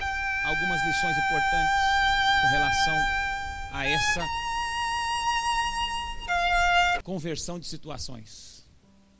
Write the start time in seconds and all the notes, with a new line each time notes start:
0.00 G5
3.83 G#5
4.20 A#5
6.27 F5